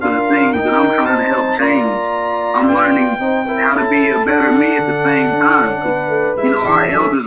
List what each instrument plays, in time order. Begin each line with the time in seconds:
0.00 tuba D4, trombone F4, horn A#4, trumpet F5
0.53 tuba D#4, trombone D#4, trumpet G5
1.05 tuba C4, horn C5, trumpet A5
1.57 tuba A#3, trombone F4, horn D5, trumpet A#5
2.67 tuba B3, trumpet G5
3.19 tuba C4, trombone D#4, horn C5
3.46 trombone E4, horn A#4
3.71 tuba C#4, horn A4, trumpet A5
4.26 tuba D4, trombone D4, trumpet F#5
4.79 tuba D3
5.30 tuba D4
5.59 tuba C#4
5.82 tuba B3, horn B4
6.08 tuba A3
6.36 tuba G#3, trombone E4, trumpet E5
6.62 tuba E3, trombone D4, horn G#4
6.90 tuba F#3, trombone C#4, horn A4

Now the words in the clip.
to the things that I'm trying to help change. I'm learning how to be a better me at the same time because you know our elders